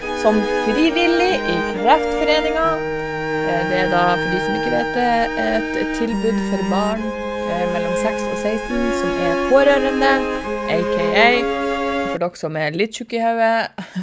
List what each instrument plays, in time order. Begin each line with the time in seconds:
0.00 cello B3, viola D#4, violin G#4 G#5
0.86 cello A#3, violin A#4 G5
1.30 cello G#3
1.74 cello A#3, viola D4, violin F5
2.60 cello D#3, viola D#4, violin G5
5.20 cello D#4
6.08 cello G3, violin A#5
6.95 cello G#3, violin C5 G#5
8.68 cello C#4, viola F4, violin C#5
9.53 cello C4, viola D#4, violin G#4
10.42 cello G#3, viola G#4, violin C5
11.31 cello C#4, violin C#5 F5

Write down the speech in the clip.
som frivillig i Kreftforeninga. Uh, det er da, for de som ikke vet det, et, tilbud for barn eh, mellom 6 og 16 som er pårørende, aka for dere som er litt tjukke i hodet,